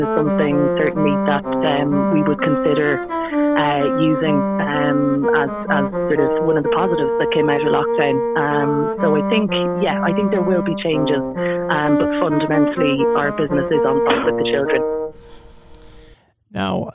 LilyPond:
\new Staff \with { instrumentName = "bassoon" } { \time 4/4 \tempo 4 = 127 a8 g8 f4 g4 c4 | g4 c'4 f'8 e'8 d'4 | c'4 g4 c'4 ais8 gis8 | g8 f8 dis4 ais2~ |
ais2 a4 g4 | f4 g2 c4 | f4 d'4 dis'8 d'8 c'8 ais8 | gis8 f8 ais4 ais,4 dis4 | }